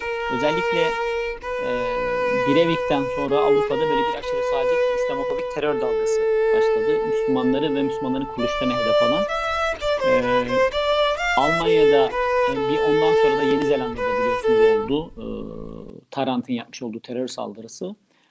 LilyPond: \new Staff \with { instrumentName = "violin" } { \time 4/4 \tempo 4 = 129 ais'2. b'4~ | b'2. gis'4 | ais'4 b'2. | a'1~ |
a'2 d''2 | e''4 d''8 c''8 b'8 c''8 d''4 | f''8 e''8 a'4 b'4 a'4~ | a'2 b'4 a'4 | }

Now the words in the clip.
Özellikle e, Brevik'ten sonra Avrupa'da böyle bir aşırı sağcı İslamofobik terör dalgası başladı. Müslümanları ve Müslümanların kuruluşlarına hedef alan. E, Almanya'da e, bir ondan sonra da Yeni Zelanda'da biliyorsunuz oldu. E, Tarant'ın yapmış olduğu terör saldırısı.